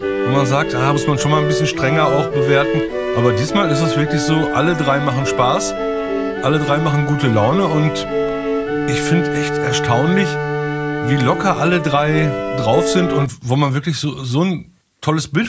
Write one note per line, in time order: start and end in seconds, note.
0.00 1.15 G3
0.00 0.57 D4
0.00 0.58 G4
0.00 0.58 B4
0.57 1.15 E4
0.57 1.72 A4
0.57 1.15 C#5
1.16 1.70 F#3
1.16 1.73 F#4
1.16 1.73 D5
1.70 2.28 E3
1.70 2.33 G4
1.70 2.30 B4
1.76 2.30 E5
2.29 2.87 A3
2.29 2.61 F#4
2.29 2.88 A4
2.29 2.88 C#5
2.61 2.89 E4
2.88 3.46 B3
2.88 3.47 F#4
2.88 3.46 B4
2.88 3.48 D5
3.46 4.04 C#4
3.46 4.04 E4
3.46 4.61 A4
3.46 4.04 E5
4.04 5.75 D4
4.04 4.62 D4
4.04 5.18 F#5
4.61 5.20 B3
4.61 5.76 B4
5.18 5.76 G3
5.18 6.33 E5
5.75 6.05 A3
5.75 6.33 C#4
5.75 7.19 A4
6.07 6.35 G3
6.34 6.63 F#3
6.34 8.07 D4
6.34 7.49 F#5
6.63 6.91 E3
6.91 7.48 D3
7.19 7.34 B4
7.35 7.50 C#5
7.50 8.07 G3
7.50 8.05 B4
7.50 8.65 E5
8.05 8.65 A3
8.05 8.64 C#4
8.05 12.09 A4
8.64 11.26 D3
8.64 12.68 D4
8.64 11.53 F#5
11.26 11.53 E3
11.53 12.09 F#3
11.53 12.11 D5
12.09 12.67 G3
12.09 12.71 B4
12.09 13.26 E5
12.69 13.26 A3
12.69 13.26 C#4
12.69 12.98 A4
12.98 13.26 G4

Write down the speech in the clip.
wo man sagt, ah, muss man schon mal ein bisschen strenger auch bewerten. Aber diesmal ist es wirklich so, alle drei machen Spaß, alle drei machen gute Laune und ich finde echt erstaunlich, wie locker alle drei drauf sind und wo man wirklich so, so ein tolles Bild